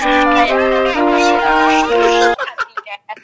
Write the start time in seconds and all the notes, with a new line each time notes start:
0.00 B3 D4 D5 G5
0.25 F5
0.45 C4 G4 C5 D#5
0.93 D4 F4 A#4 F5
1.39 D#4 G5
1.87 A#3 F4 F5
2.12 G#4